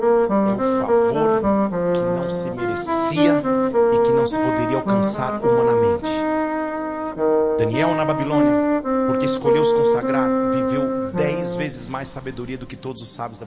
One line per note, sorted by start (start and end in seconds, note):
0.00 0.28 A#3
0.28 0.57 G3
0.57 0.85 C4
0.86 1.12 A#3
1.12 1.41 A3
1.41 1.70 G3
1.70 2.56 F3
2.56 2.84 F4
2.85 3.14 E4
3.14 3.42 D4
3.42 3.71 C4
3.72 4.29 A#3
4.30 4.85 D#4
4.85 5.12 G3
5.12 5.40 G#3
5.41 5.98 A#3
6.02 7.15 D#4
7.15 7.71 D#3
7.71 8.28 D#4
8.29 8.83 D4
8.83 9.40 C4
9.43 10.00 A#3
10.00 11.12 C4
11.12 11.69 F3